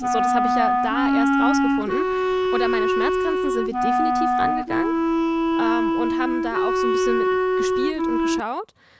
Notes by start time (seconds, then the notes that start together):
0.00 B3
0.90 C#4
1.86 F#4
3.70 B3
4.67 E4
6.51 F#4
7.94 E4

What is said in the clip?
So, das habe ich ja da erst rausgefunden. Und an meine Schmerzgrenzen sind wir definitiv rangegangen ähm, und haben da auch so ein bisschen gespielt und geschaut.